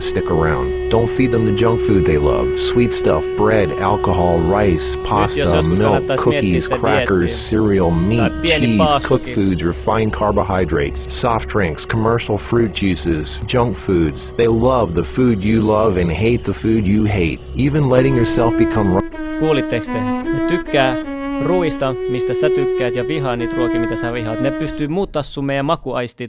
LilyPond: \new Staff \with { instrumentName = "viola" } { \time 4/4 \tempo 4 = 77 fis'1~ | fis'1~ | fis'2 dis'2 | fis'1~ |
fis'1~ | fis'2. e'4~ | e'8 dis'4 b8 e'8 dis'8 cis'4 | fis'2 e'4 dis'4 | }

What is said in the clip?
stick around. Don't feed them the junk food they love. Sweet stuff, bread, alcohol, rice, pasta, milk, cookies, crackers, cereal, meat, cheese, cooked foods, refined carbohydrates, soft drinks, commercial fruit juices, junk foods. They love the food you love and hate the food you hate. Even letting yourself become Kuulitteko te? Ne tykkää ruuista, mistä sä tykkäät, ja vihaa niitä ruokia, mitä sä vihaat. Ne pystyy muuttaa sun meidän makuaistia